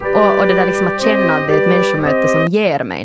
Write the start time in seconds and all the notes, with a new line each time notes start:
0.00 G3 G4 B4 D5
0.97 C4 C5 D#5
1.46 G3 B4 D5
2.00 C4 C5 D#5